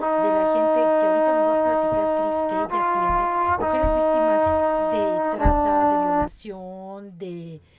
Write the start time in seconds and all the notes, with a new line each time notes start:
0.00 D#4
2.69 F4
3.60 D#4
5.38 D4